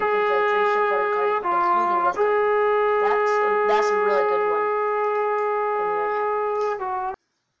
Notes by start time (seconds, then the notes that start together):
0.00 G#4
1.43 F4
2.16 G#4
6.79 F#4